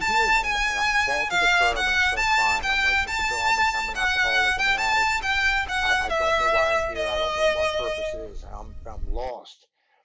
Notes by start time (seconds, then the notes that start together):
0.00 A5
0.43 G#5
1.30 F5
1.76 F#5
2.16 A5
2.62 G5
3.07 A5
3.95 F#5
4.58 G5
4.77 A5
5.22 G5
5.68 F#5
6.09 E5
6.94 D#5